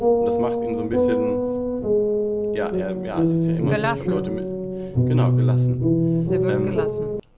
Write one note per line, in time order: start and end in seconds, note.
0.00 0.90 A#3
0.93 1.82 B3
1.83 2.71 G#3
2.71 3.14 F#3
3.14 3.59 E3
3.62 4.05 C#3
4.05 4.94 F#3
4.95 5.80 B2
5.80 6.25 E3
6.27 6.72 F#3
6.74 7.19 G#3